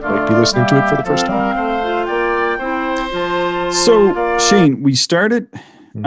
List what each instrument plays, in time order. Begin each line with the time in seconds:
0.00 bassoon D3, clarinet A3, oboe F4, flute D5
0.50 bassoon G3, clarinet A#3, oboe G4, flute E5
1.04 bassoon F3, clarinet C4, oboe A4, flute F5
1.28 bassoon G3, oboe A#4
1.55 bassoon A3, oboe C5
1.82 clarinet F4
2.04 bassoon A#3, oboe D5, flute G5
2.58 bassoon C4, clarinet E4, oboe C5
3.10 bassoon F3, clarinet F4, flute A5
4.14 bassoon A#3, oboe D5, flute F5